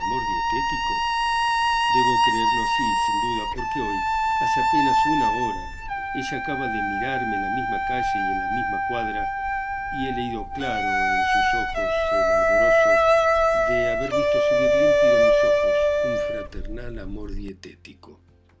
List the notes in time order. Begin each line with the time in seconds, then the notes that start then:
0.00 A#5
3.57 A5
5.88 G5
10.59 F#5
11.74 E5
14.11 D5